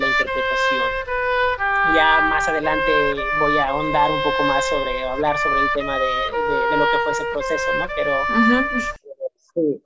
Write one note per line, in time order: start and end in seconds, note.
0.00 0.24 D5
0.26 1.05 C5
1.06 1.58 B4
1.58 2.62 G4
2.62 3.15 C5
3.16 3.66 D5
3.66 5.24 C5
5.25 5.77 D5
5.79 6.32 D#5
6.32 7.37 A#4
7.39 7.88 C5
7.88 8.93 D5